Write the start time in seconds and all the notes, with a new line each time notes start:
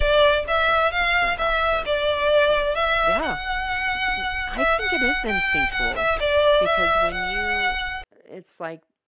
0.00 D5
0.47 E5
0.91 F5
1.37 E5
1.85 D5
2.75 E5
3.22 F#5
4.57 E5
4.79 F#5
5.28 G5
5.71 F#5
5.95 E5
6.19 D5
6.65 E5
7.11 F#5